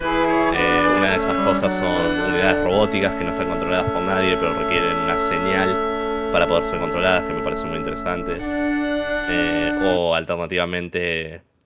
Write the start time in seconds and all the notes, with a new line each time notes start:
0.00 E3 E4 G#4 B4
0.28 C#5
0.53 B3 D4 F#4 D5
0.82 G#4
1.06 A3 C#4 A4 E5
1.36 G3
1.61 F#3 D4 F#5
1.92 E3
2.15 D3
2.69 A3 C#4 E5
8.38 D4 F#5